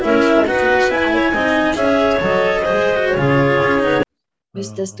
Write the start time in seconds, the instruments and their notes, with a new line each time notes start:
0.00 double bass C#4, cello E4, clarinet A#4 E5
0.45 double bass D#4, cello F#4, clarinet B4 F#5
0.89 cello E4, double bass E4, clarinet G#5
1.13 clarinet C#5
1.32 double bass C4, cello D#4, clarinet D#5
1.74 double bass C#4, cello G#4, clarinet C#5 E5
2.19 double bass F#3, cello A4, clarinet D#5
2.62 cello G#4, clarinet C5
2.72 double bass G#3
2.95 cello F#4
3.09 clarinet C#5
3.16 double bass C#3, cello F4, clarinet G#4
3.62 double bass C#4
3.79 double bass B3, cello D#4